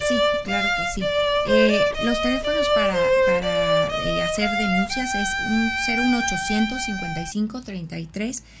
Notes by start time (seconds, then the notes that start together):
0.00 D5
0.47 F5
1.00 D5
1.47 C5
1.68 D5
1.94 D#5
2.43 D5
2.92 C5
3.42 D5
3.89 D#5
4.40 F5
4.88 G5